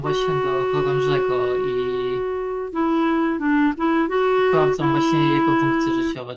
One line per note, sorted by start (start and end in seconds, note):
0.03 2.73 F#4
2.73 3.39 E4
3.39 3.73 D4
3.77 4.08 E4
4.08 4.76 F#4
4.78 6.14 E4